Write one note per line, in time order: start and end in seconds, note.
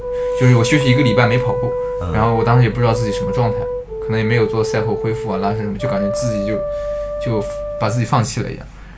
0.00 2.07 B4
2.07 2.67 A#4
2.68 3.86 B4
3.88 5.79 A4
5.79 8.16 D5